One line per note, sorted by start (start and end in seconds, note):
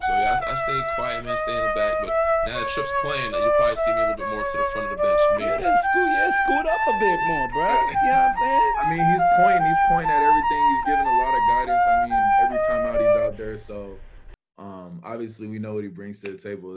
0.01 0.40 F#5
0.40 1.23 E5
1.25 2.06 D#5
2.06 2.48 E5
2.53 3.32 C#5
3.32 3.73 D5
3.75 4.17 E5
4.18 4.97 C#5
4.97 5.39 D5
5.40 5.60 E5
5.62 5.82 F5
5.82 6.66 G5
6.67 7.50 A5
7.51 7.92 A#5
7.93 8.34 G5
8.35 8.74 A#5
8.74 8.95 G#5
8.97 9.18 G5
9.18 9.59 F5
9.59 10.00 G5
10.03 10.42 A5
10.42 10.84 A#5
10.84 11.04 G5
11.04 11.24 A5
11.24 11.66 A#5
11.66 12.08 F5
12.09 12.51 G5
12.51 12.92 D#5
12.92 13.34 D5